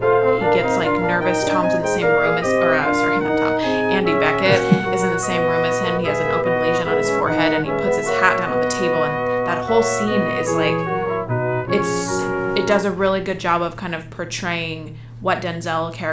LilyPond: <<
  \new Staff \with { instrumentName = "trumpet" } { \time 4/4 \tempo 4 = 149 f''2. g''4 | gis''8 g''8 f''4 dis''4 f''4 | fis''4 gis''4 e''4 fis''4~ | fis''4 dis''2 e''4 |
dis''4 e''4 fis''4 e''4~ | e''4 dis''2. | e''4 dis''4 cis''2 | b'4 cis''4 ais'2 | }
  \new Staff \with { instrumentName = "horn" } { \time 4/4 c''4 ais'2. | dis''8 c''8 d''4 c''4 ais'4~ | ais'4 gis'2 fis'4 | ais'4 b'2.~ |
b'2~ b'8 ais'8 b'4 | cis''4 b'2. | cis''4 b'2 ais'4 | fis'4 gis'4 fis'2 | }
  \new Staff \with { instrumentName = "trombone" } { \time 4/4 f'8 c'8 d'8 dis'8 f'8 d'8 dis'4~ | dis'4 ais'8 gis'8 g'4 f'4 | dis'2 cis'2 | fis'2. gis'4 |
fis'4 b8 cis'8 dis'4 cis'8 b8 | fis'1~ | fis'2 gis'4 fis'8 e'8 | dis'4 cis'2. | }
  \new Staff \with { instrumentName = "tuba" } { \time 4/4 a4 ais8 c'8 d'8 ais8 dis'8 d'8 | c'8 gis8 ais4 c'4 d'4 | dis'4 c'4 cis'4 ais4 | fis4 b4. ais8 gis8 ais8 |
b4 gis4 dis4 gis4 | ais4 b2. | ais4 b4 e4 fis4 | b,4 f4 fis2 | }
>>